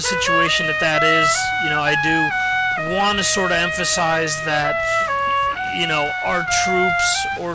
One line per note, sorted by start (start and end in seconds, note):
0.03 0.25 B4
0.25 0.46 C#5
0.46 0.92 D#5
0.93 1.34 E5
1.34 1.80 F#5
1.84 2.31 G#5
2.31 2.77 F#5
2.77 4.61 D#5
4.62 5.07 E5
5.07 5.53 C#5
5.55 6.46 F#5
6.46 7.14 F5
7.14 7.37 G5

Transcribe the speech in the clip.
situation that that is, you know, I do want to sort of emphasize that, you know, our troops or